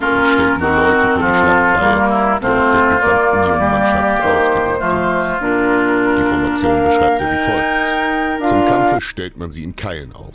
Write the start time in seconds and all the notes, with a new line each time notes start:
0.00 A#3 C#4 F4 A#4
0.59 D#3 C4 F#4
1.17 F3 F4 A4
1.79 G3 A#3 A#4
2.09 E4
2.40 A3 C4 F4 C5
3.01 A#3 D5
3.57 G3 G4
4.20 D#3 C5
4.78 F3 A3 F4
5.39 A#2 D4 A#4
6.59 A#3 A#4 F5
7.19 D#4 G5
8.38 D4 F4 F5